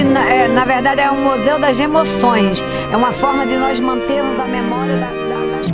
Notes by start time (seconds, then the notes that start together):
0.00 C3 D#4 G4 C5
0.62 C4 G4 C5 D#5
1.90 G3 B4 D5
2.51 C4 C5 D#5
2.85 A#3
3.15 A3 F4 F5
3.79 A#3 A#4 D5
4.13 G#3
4.43 G3 D#4 D#5
4.73 F3 G#4
5.05 D#3 A#3 G4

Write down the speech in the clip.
é, na verdade, é um museu das emoções. É uma forma de nós mantermos a memória da, da, das